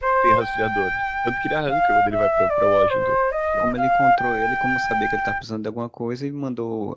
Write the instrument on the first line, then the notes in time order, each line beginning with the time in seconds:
flute
0.01 C5
0.40 G5
1.68 F5
2.11 E5
2.49 D5
2.90 C5
3.31 D#5
3.77 F5
4.17 G5